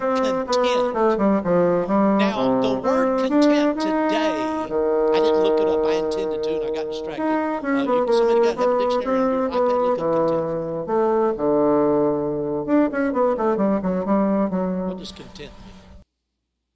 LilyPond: \new Staff \with { instrumentName = "bassoon" } { \time 4/4 \tempo 4 = 128 c'4 b4 a8 g8 f4 | g4 c4 c'4 d'4 | dis'2 dis2~ | dis2.~ dis16 dis'8.~ |
dis'16 cis'8 b8 ais4 b4 c'8.~ | c'16 b4 e2 a8.~ | a16 d2~ d8. d'8 cis'8 | b8 a8 g8 fis8 g4 fis4 | }